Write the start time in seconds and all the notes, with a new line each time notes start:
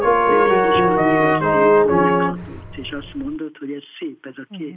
0.00 A#3 F4 A#4 C#5
0.26 G#3
0.49 F#3 F#4
0.74 F3
0.95 D#3 D#5
1.40 G#3 D#4 G#4 C5
1.88 F3 C#4 C#5